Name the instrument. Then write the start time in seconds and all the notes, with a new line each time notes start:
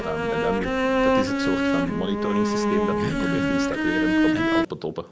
cello
0.00 A#3
0.64 C4
1.25 C#4
1.88 G#3
3.11 C#4
3.74 D#4
4.36 E4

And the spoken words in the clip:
Um, en dan, dat is het soort van monitoringssysteem dat ja, men ja. probeert te installeren op die Alpentoppen.